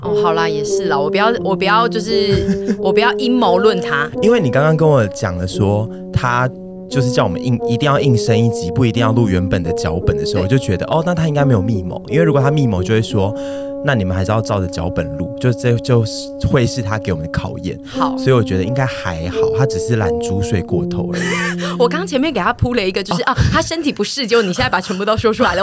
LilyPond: \new Staff \with { instrumentName = "tuba" } { \time 4/4 \tempo 4 = 87 gis4 g4 f4 g4 | gis4 ais4 b4 cis'4 | fis2 b4 ais8 gis8 | ais4 c'4 ais8 gis8 cis'4~ |
cis'8 c'8 fis8 gis8 ais8 fis8 cis'4~ | cis'1~ | cis'2 c'4 cis'4 | a4 ais4 f2 | }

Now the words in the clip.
哦，好啦，也是啦，我不要，我不要，就是我不要阴谋论他。因为你刚刚跟我讲了说，他就是叫我们硬一定要硬升一集，不一定要录原本的脚本的时候，我就觉得哦，那他应该没有密谋，因为如果他密谋，就会说。那你们还是要照着脚本录，就这就会是他给我们的考验。好，所以我觉得应该还好，他只是懒猪睡过头而已。我刚前面给他铺了一个，就是、哦、啊，他身体不适，结果你现在把全部都说出来了。